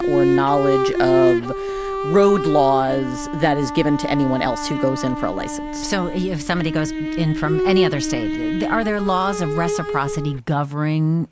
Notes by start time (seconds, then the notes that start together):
0.00 F4
0.47 G4
0.93 F4
1.44 G4
2.86 D4
6.54 D#4
7.45 F#4
7.91 D#4
8.81 G#4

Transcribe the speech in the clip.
or knowledge of road laws that is given to anyone else who goes in for a license. So if somebody goes in from any other state, are there laws of reciprocity governing